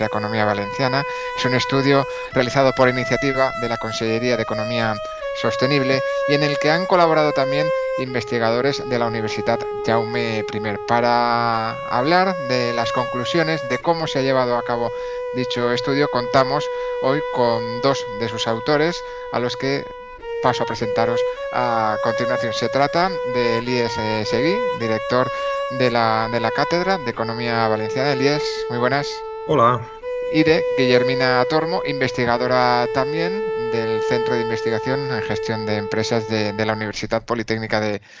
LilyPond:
\new Staff \with { instrumentName = "violin" } { \time 4/4 \tempo 4 = 52 b'2 e''4. dis''8~ | dis''8 cis''4. c''4 gis'4~ | gis'2 cis''2 | b'1~ |
b'4. ais'8 b'8 cis''4. | b'8 ais'8 b'8 cis''4 b'4 a'8~ | a'2 b'2 | a'1 | }